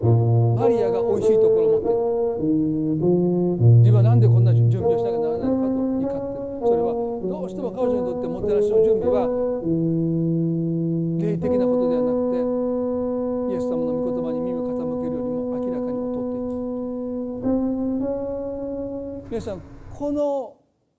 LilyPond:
\new Staff \with { instrumentName = "tuba" } { \time 4/4 \tempo 4 = 100 ais,4 ais4 a4 ais4 | dis4 f4 ais,2 | ais4 c'4 cis'4 ais4 | fis4 b4 gis8 a8 b4 |
e2. b4~ | b1~ | b1~ | b4 c'4 cis'2 | }